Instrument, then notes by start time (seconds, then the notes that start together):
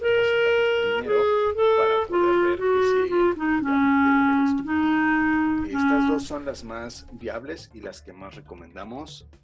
clarinet
0.00 A#4
1.05 G#4
1.54 A4
2.09 F4
2.57 F#4
3.08 F4
3.36 D#4
3.60 C#4
4.63 D#4
5.70 C#4